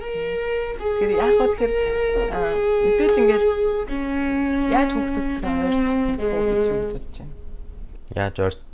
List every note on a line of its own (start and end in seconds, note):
0.00 0.77 A#4
0.79 1.56 G#4
1.57 2.32 A#4
2.32 3.86 G#4
3.88 5.42 C#4
5.43 6.18 C4
6.18 6.95 G#3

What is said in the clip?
Тий. Тэгэхээр яг хөө тэгэхээр мэдээж ингээл яаж хүүхдүүдтэйгээ ойр татнасах уу гэж юу гэж бодож байна. Яаж ойр